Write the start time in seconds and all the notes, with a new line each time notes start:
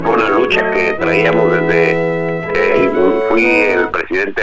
0.00 A3 C#4 E4 C#5
0.24 G#3 B3
0.48 F#3 A3 F#4 D#5
0.97 E3 B3 G#4 E5
2.44 G#3 E4 B4
2.93 A3 C#5 F#5
3.40 B3 D#4 B4
3.65 A4